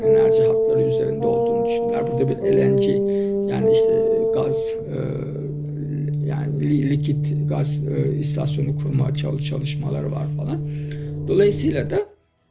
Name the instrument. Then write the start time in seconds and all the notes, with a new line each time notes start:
tuba
0.00 A3
1.19 A#3
2.41 G3
3.59 A3
4.79 D3